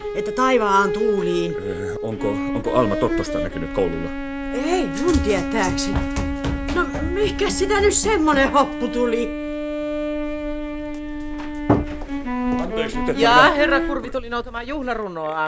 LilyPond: \new Staff \with { instrumentName = "viola" } { \time 4/4 \tempo 4 = 137 gis'1~ | gis'4 cis'4 dis'4 e'8 d'8 | cis'1~ | cis'1~ |
cis'2~ cis'8. d'4~ d'16~ | d'1~ | d'2.~ d'8 cis'8 | b4 a8 b8 cis'8 d'8 e'4 | }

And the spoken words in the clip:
että taivaan tuuliin. Ö, onko, onko Alma Tottosta näkynyt koululla? Ei mun tietääkseni. No mikä sitä nyt semmonen hoppu tuli? Anteeksi nyt, että Ja minä... herra Kurvi tuli noutamaan juhlarunoa.